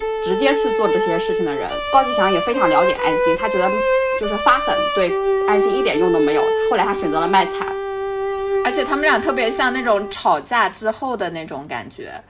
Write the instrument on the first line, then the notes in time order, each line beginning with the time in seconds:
violin
0.00 A4
1.69 D5
2.53 C5
2.97 B4
3.37 C5
4.22 D5
5.07 G4
5.92 A4
6.77 G4